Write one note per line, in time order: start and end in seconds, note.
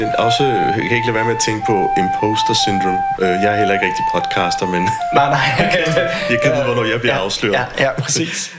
0.00 0.37 F5
0.37 0.77 G5
0.79 1.59 A5
1.59 2.18 G5
2.18 2.58 A5
2.58 3.18 G5
3.20 3.80 F5
3.81 4.19 A5
4.19 4.59 G5
4.60 4.99 A5
4.99 5.39 F5
5.39 5.56 G5
5.56 5.76 F5
5.79 6.19 E5
6.19 6.59 D5
6.61 7.01 C5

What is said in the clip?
Den også, jeg kan ikke lade være med at tænke på imposter syndrome. Øh, jeg er heller ikke rigtig podcaster, men... Nej, nej. jeg kan vide, hvornår jeg bliver ja, afsløret. Ja, ja, præcis.